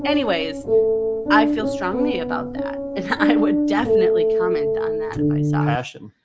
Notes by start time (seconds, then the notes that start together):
0.00 C#4
0.66 A3
1.25 D4
1.62 C#4
1.92 B3
2.55 C#4
3.18 D4
3.85 A3
5.15 D3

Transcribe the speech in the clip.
Anyways, I feel strongly about that, and I would definitely comment on that if I saw. it. passion.